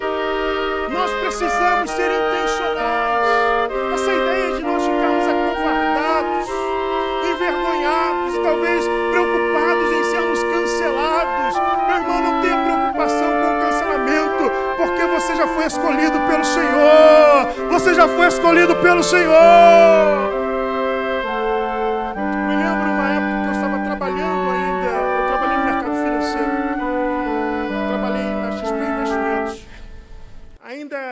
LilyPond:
<<
  \new Staff \with { instrumentName = "flute" } { \time 4/4 \tempo 4 = 65 dis''4. f''8 g''4 f''4 | dis''4 f''4 g''8 gis''8 ais''4 | a''4 ais''2. | a''8 g''8 a''8 g''8 f''4 g''4 |
a''4 g''4 f''4 e''4 | d''2 e''4 fis''4 | g''2 a''4 g''4 | fis''2 e''2 | }
  \new Staff \with { instrumentName = "oboe" } { \time 4/4 ais'4 c''8 d''8 dis''4 d''4 | c''4 ais'2 c''4~ | c''4 d''2. | c''8 d''16 dis''16 e''4 d''4. c''8~ |
c''4 d''2 c''4~ | c''4 b'4 c''2 | b'2 cis''4 d''4 | a'4 b'2 a'8 g'8 | }
  \new Staff \with { instrumentName = "clarinet" } { \time 4/4 g'4 gis'4 ais'4. gis'8 | g'4 f'4 dis'8 f'8 g'4 | f'1~ | f'4 e'4 a'4 g'4 |
f'8 e'8 d'2 g'4 | a'4 g'2 a'4 | d'2 fis'4. e'8 | d'2. cis'4 | }
  \new Staff \with { instrumentName = "bassoon" } { \time 4/4 dis'4 gis4 dis4 ais4 | c'4 d'4 dis'4 e'4 | f'4 ais2. | f'8 e'8 cis'4 d'4 e'4 |
f'4 b2 c'4 | f4 g4 c'4 a4 | g2 fis4 b8 cis'8 | d'8 cis'8 b8 a8 g4 a4 | }
>>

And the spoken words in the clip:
Nós precisamos ser intencionais. Essa ideia de nós ficarmos acovardados, envergonhados e talvez preocupados em sermos cancelados. Meu irmão, não tenha preocupação com o cancelamento, porque você já foi escolhido pelo Senhor. Você já foi escolhido pelo Senhor. Eu me lembro uma época que eu estava trabalhando ainda, eu trabalhei no mercado financeiro trabalhei na XP Investimentos. Ainda